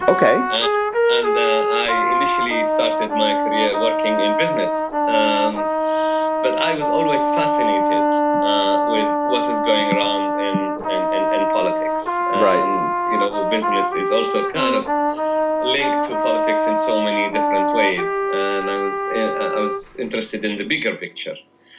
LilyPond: \new Staff \with { instrumentName = "trombone" } { \time 4/4 \tempo 4 = 97 fis'4 gis'8 ais'8 gis'4 f'4 | dis'4 d'4 dis'2 | d'4 dis'2 d'4~ | d'1~ |
d'4. dis'2 f'8~ | f'4. dis'8 f'8 g'4 c'8 | d'8 dis'4 d'8 dis'2 | d'4 g'2. | }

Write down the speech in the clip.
Okay. Uh, and uh, I initially started my career working in business. Um, but I was always fascinated uh, with what is going around in, in, in, in politics. Right. You know, business is also kind of linked to politics in so many different ways. And I was, uh, I was interested in the bigger picture.